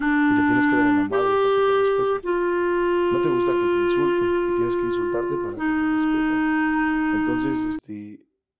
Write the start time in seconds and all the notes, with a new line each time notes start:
0.00 D4
1.09 G4
2.23 F4
5.56 D#4